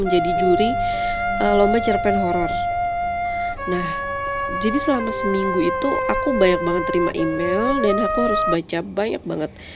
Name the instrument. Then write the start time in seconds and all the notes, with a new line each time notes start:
flute
0.04 F5
3.56 C#5
4.97 C5
7.16 C#5
7.87 D#5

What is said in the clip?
menjadi juri uh, lomba cerpen horor. Nah jadi selama seminggu itu aku banyak banget terima email dan aku harus baca banyak banget